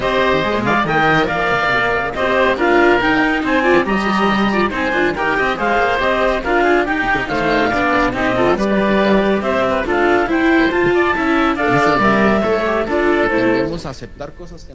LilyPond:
<<
  \new Staff \with { instrumentName = "clarinet" } { \time 4/4 \tempo 4 = 140 dis''4. f''8 g''4 f''4~ | f''4 dis''4 f''4 g''4 | gis''4 ais''2 gis''4 | g''4 f''4 dis''4 f''4 |
g''4 f''2 dis''4 | d''2 e''4 f''4 | g''4 a''2 f''4 | e''2 d''4 c''4 | }
  \new Staff \with { instrumentName = "oboe" } { \time 4/4 c''4. d''8 dis''4 d''4~ | d''4 c''4 ais'2 | c''8 d''8 dis''4. d''8 c''4 | ais'8 dis''8 c''2 ais'8 gis'8 |
g'4 c''4 d''4 g'8 a'8 | b'2 c''8 b'8 a'4 | c''4. d''8 e''4 d''4~ | d''4 cis''4 a'2 | }
  \new Staff \with { instrumentName = "viola" } { \time 4/4 g'4 gis'4 ais'2~ | ais'4 g'4 f'4 dis'4~ | dis'8 f'8 g'4. f'8 dis'8 f'8 | g'4 gis'4 g'4 f'4 |
dis'2 d'4 dis'8 f'8 | g'2. f'4 | e'4 f'4 e'4 a'4 | ais'4 a'8 g'8 f'4 e'4 | }
  \new Staff \with { instrumentName = "cello" } { \time 4/4 c'4 gis4 dis4 ais4~ | ais4 c'4 d'4 dis'4 | c'4 g2 c'8 d'8 | dis'8 c'8 gis8 ais8 c'4 d'4 |
dis'4 a4 b4 c'4 | g2 c'4 d'4 | e'4 f'4 cis'4 d'4 | g4 a4 d'4 a4 | }
>>